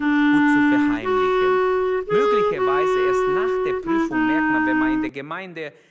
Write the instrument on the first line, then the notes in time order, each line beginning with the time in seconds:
clarinet
0.00 D4
1.01 F#4
2.06 G#4
2.54 F#4
3.83 E4
4.08 D#4